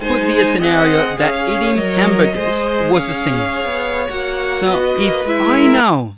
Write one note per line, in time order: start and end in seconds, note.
0.00 0.58 G#3
0.00 0.58 D#4
0.00 0.58 C5
0.00 0.58 G#5
0.58 1.17 C4
0.58 1.75 G#4
0.58 1.16 D#5
0.58 1.18 F#5
1.18 1.75 C#4
1.18 2.34 C#5
1.18 1.76 F5
1.75 2.33 F#3
1.75 2.33 A#4
1.75 2.92 D#5
2.33 2.93 G#3
2.33 4.08 G#4
2.33 2.93 C5
2.92 3.64 C#4
2.92 4.67 C#5
2.92 4.08 F5
3.64 4.08 B3
4.08 4.66 A#3
4.08 5.26 F#4
4.08 4.66 F#5
4.66 4.95 B3
4.66 5.54 B4
4.66 5.26 D#5
4.97 5.24 A#3
5.24 5.81 G#3
5.24 5.81 E4
5.24 5.81 E5
5.54 5.81 A#4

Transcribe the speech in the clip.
put the scenario that eating hamburgers was a sin. So, if I know